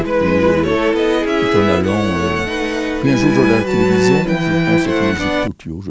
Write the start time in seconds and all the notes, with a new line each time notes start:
0.00 G#3 E4 B4
0.64 A3 A4 C#5
0.93 B3 D#5
1.20 C#4 G#4
1.26 E5
1.52 B3
1.83 A3 C#5 F#5
2.46 D#4 B4
3.03 G3 E4 G#5
3.64 F#3 F#4 A5
4.24 E3 E4 G5
4.83 A3 C5 F#5
5.17 B3 D4 D5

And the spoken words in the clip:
Et puis, euh, tout en allant. Puis un jour, je regarde la télévision, je pense c'était les Jeux de Tokyo, je